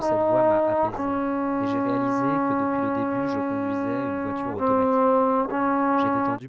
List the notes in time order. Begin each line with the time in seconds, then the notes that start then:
0.00 D#4
0.96 C#4
4.57 C4
5.50 C#4